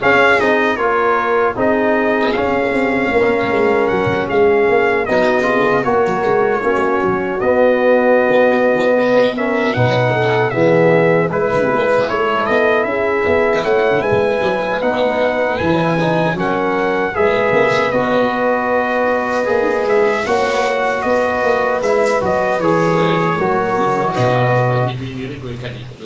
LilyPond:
<<
  \new Staff \with { instrumentName = "trumpet" } { \time 4/4 \tempo 4 = 77 f''8 dis''8 cis''4 dis''4 f''4~ | f''4 fis''8 f''4 dis''4 cis''8~ | cis''4. dis''2~ dis''8 | e''8 fis''4 e''4 b'4 cis''8 |
dis''8 e''4 fis''8 gis''4 fis''4 | gis''4 fis''4 e''4 dis''4~ | dis''4. e''8 fis''4 dis''4 | e''8 dis''8 cis''2 dis''4 | }
  \new Staff \with { instrumentName = "horn" } { \time 4/4 gis'4 ais'4 gis'2 | ais'4. gis'4 fis'8 gis'8 ais'8~ | ais'8 fis'2. b'8 | ais'8 b'8 a'8 gis'4 b'4 a'8~ |
a'8 gis'4 cis''8 b'2~ | b'4 ais'4 b'2~ | b'2 cis''4 b'4~ | b'2 ais'4 b'4 | }
  \new Staff \with { instrumentName = "trombone" } { \time 4/4 cis'8 dis'8 f'4 dis'4 cis'4~ | cis'2~ cis'8 dis'8 f'8 fis'8~ | fis'8 cis'4 b2~ b8 | cis'8 dis'4 b4 e'4.~ |
e'2. dis'4 | e'8 dis'8 cis'4 gis'4 fis'4~ | fis'4 gis'4 fis'2 | e'8 fis'8 gis'4 fis'2 | }
  \new Staff \with { instrumentName = "tuba" } { \time 4/4 cis'8 c'8 ais4 c'4 cis'8 c'8 | ais8 gis8 fis8 gis8 ais8 b4 ais8 | gis8 ais8 fis8 b2~ b8~ | b8 b,4 e4 gis4 a8 |
b8 cis'8 b8 a8 gis8 fis8 b4 | e4 fis4 gis8 ais8 b4~ | b4 ais8 gis8 ais4 b8 ais8 | gis8 fis8 e4 fis4 b,4 | }
>>